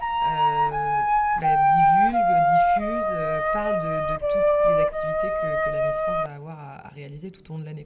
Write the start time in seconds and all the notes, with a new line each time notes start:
0.00 A#5
0.70 G#5
1.42 G5
2.12 F5
2.79 D#5
4.21 D5
4.91 D#5